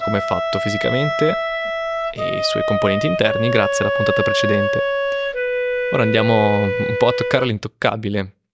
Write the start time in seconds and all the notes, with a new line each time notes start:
0.00 E5
2.16 D#5
3.22 C#5
5.34 B4